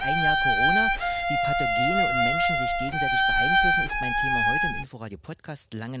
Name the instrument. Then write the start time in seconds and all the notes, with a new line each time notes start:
violin
0.00 G5
0.99 F5
2.91 G5
3.89 G#5